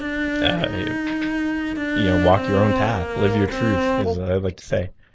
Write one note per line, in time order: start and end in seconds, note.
0.00 0.58 D4
0.61 1.76 D#4
1.76 2.33 D4
2.33 2.90 C4
2.90 3.48 A#3
3.51 4.04 C4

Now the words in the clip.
uh, you know, walk your own path, live your truth, as Well- I like to say.